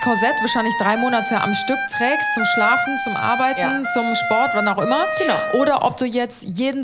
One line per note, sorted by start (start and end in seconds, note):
0.00 0.47 A5
0.47 0.94 A#5
0.95 1.90 G5
1.91 2.39 G#5
2.39 2.85 F5
2.85 3.81 G5
3.82 4.78 F5
4.78 5.73 D#5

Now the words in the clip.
Korsett wahrscheinlich drei Monate am Stück trägst, zum Schlafen, zum Arbeiten, Ja. zum Sport, wann auch immer. Genau. Oder ob du jetzt jeden